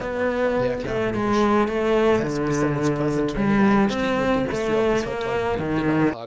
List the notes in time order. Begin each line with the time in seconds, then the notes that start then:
0.00 B3
0.87 A3
1.13 G#3
1.68 A3
2.22 D3
3.36 G3
3.89 C4
4.51 A3
5.03 A#3
5.58 D#3